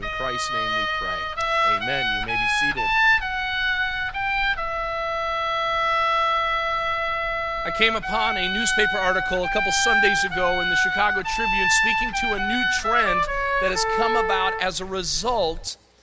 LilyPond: \new Staff \with { instrumentName = "oboe" } { \time 4/4 \tempo 4 = 131 dis''2. e''4 | fis''4 gis''4 a''4 fis''4~ | fis''4 g''4 e''2~ | e''1~ |
e''4. fis''2~ fis''8~ | fis''8 g''2 fis''4.~ | fis''8 a''2 g''8 fis''4 | e''8 d''8 cis''4 a'2 | }